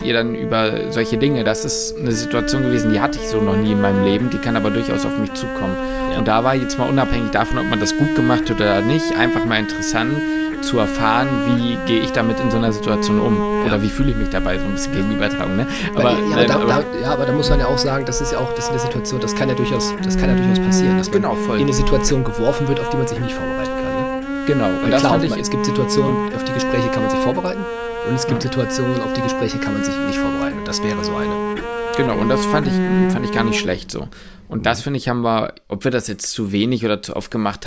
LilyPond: \new Staff \with { instrumentName = "cello" } { \time 4/4 \tempo 4 = 57 a2 d'4 a8 b8 | cis'4 c'4 cis'4 dis'4 | e'4 dis'4 cis'4 c'4 | gis4 cis'2 gis4 |
b4 ais4 gis4 fis4 | gis4 ais4 c'4 cis'4 | gis4 c'4 ais4 c'4 | cis'4 gis4 ais8 gis8 fis8 gis8 | }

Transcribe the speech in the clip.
ihr dann über solche Dinge. Das ist eine Situation gewesen, die hatte ich so noch nie in meinem mhm. Leben, die kann aber durchaus auf mich zukommen. Ja. Und da war jetzt mal unabhängig davon, ob man das gut gemacht hat oder nicht, einfach mal interessant zu erfahren, wie gehe ich damit in so einer Situation um ja. oder wie fühle ich mich dabei, so ein bisschen ja. Gegenübertragung, ne? Aber, ja, nein, aber, da, da, ja, aber da muss man ja auch sagen, das ist ja auch, das sind ja Situationen, das kann ja durchaus, das kann ja durchaus passieren, dass man genau, in eine Situation geworfen wird, auf die man sich nicht vorbereiten kann, ne? Genau. Weil klar, auf, es gibt Situationen, auf die Gespräche kann man sich vorbereiten und es gibt ja. Situationen, auf die Gespräche kann man sich nicht vorbereiten und das wäre so eine. Genau, und das fand ich, fand ich gar nicht schlecht so. Und mhm. das finde ich, haben wir, ob wir das jetzt zu wenig oder zu oft gemacht